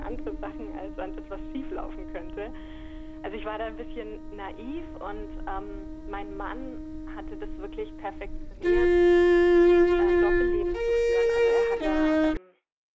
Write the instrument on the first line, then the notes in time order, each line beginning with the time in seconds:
viola
0.00 D#4
8.63 F4
10.74 A#4
11.81 D#4